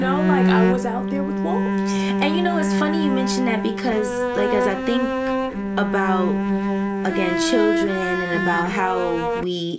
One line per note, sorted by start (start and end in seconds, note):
0.00 0.75 F#3
0.75 3.91 G3
3.93 4.71 B3
4.71 5.50 C4
5.53 7.08 G3
7.08 7.87 E4
7.87 8.66 F4
8.67 9.43 A#3